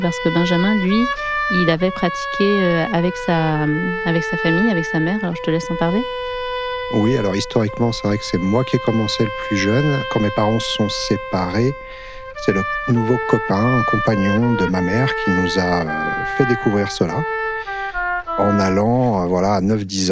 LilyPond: \new Staff \with { instrumentName = "oboe" } { \time 4/4 \tempo 4 = 102 b'4. cis''8 d''4 cis''4~ | cis''4 b'4 a'2~ | a'4 b'2.~ | b'4 c''2.~ |
c''1~ | c''4 d''4 a'4 d''4 | c''8 ais'8 a'2 g'4~ | g'4 a'4 g'8 f'8 e'4 | }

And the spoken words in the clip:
parce que Benjamin, lui, il avait pratiqué euh, avec sa, avec sa famille, avec sa mère. Alors je te laisse en parler. Oui, alors historiquement, c'est vrai que c'est moi qui ai commencé le plus jeune. Quand mes parents se sont séparés, c'est le nouveau copain, un compagnon de ma mère qui nous a euh, fait découvrir cela en allant euh, voilà, à 9-10